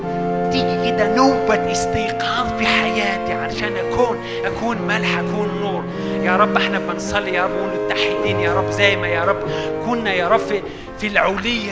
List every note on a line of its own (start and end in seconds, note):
0.00 2.35 F3
0.00 2.38 C4
0.00 2.35 A4
0.00 3.54 F5
2.35 3.56 A3
2.35 5.88 F4
2.35 3.53 C5
3.56 4.73 A#3
3.56 4.75 A#4
3.56 7.06 C#5
4.73 5.90 F3
4.73 5.91 G#4
5.88 7.07 G3
5.88 10.30 D#4
5.88 7.07 A#4
7.06 8.24 G#3
7.06 9.99 G#4
7.06 9.41 C5
8.25 9.43 G#2
9.45 10.63 D#3
9.45 10.62 A#4
9.99 10.57 G4
10.32 10.62 C#4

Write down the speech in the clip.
تيجي كده نوبة استيقاظ في حياتي علشان أكون أكون ملح أكون نور. يا رب إحنا بنصلي يا رب ونتحدين يا رب زي ما يا رب كنا يا رب في, العلية